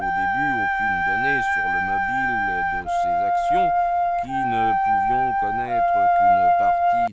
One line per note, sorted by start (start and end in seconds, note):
0.00 2.82 G5
2.84 4.25 F5
4.27 5.66 G5
5.66 7.07 F5